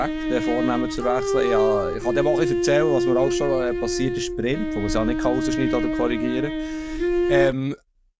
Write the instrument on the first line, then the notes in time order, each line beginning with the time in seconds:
viola
0.00 D#4
0.99 G4
2.01 F4
4.51 D#4
7.00 F4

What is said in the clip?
Fakt, den Vornehmen zu wechseln. Ja, ich kann dir auch ein bisschen erzählen, was mir auch schon äh, passiert ist, Sprint, wo man es ja nicht rausschneiden oder korrigieren ähm,